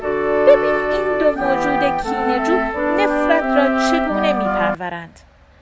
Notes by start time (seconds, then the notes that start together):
0.00 D3 F#4 A4 D5
1.33 E3 B3 G4 G5
2.02 A3 C4 A4 F#5
2.37 E5
2.73 B3 D4 D5
3.08 G4
3.41 C4 E5
4.08 G3 B3 D5
4.44 F4